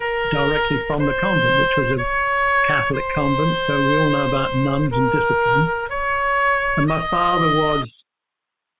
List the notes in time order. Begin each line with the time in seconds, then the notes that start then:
0.00 A#4
0.98 C5
1.97 C#5
2.93 C5
4.91 A#4
5.89 C#5
6.87 D#5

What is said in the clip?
directly from the convent, which was a Catholic convent. So we all know about nuns and discipline. And my father was